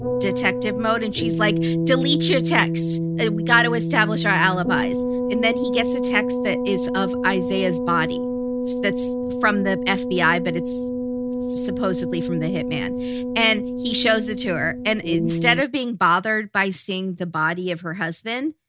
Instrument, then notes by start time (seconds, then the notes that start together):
tuba
0.00 B3
1.17 E3
4.64 B3
15.03 E3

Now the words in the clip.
detective mode and she's like, delete your text. Uh, We got to establish our alibis. And then he gets a text that is of Isaiah's body that's from the FBI, but it's supposedly from the hitman. And he shows it to her. And instead of being bothered by seeing the body of her husband,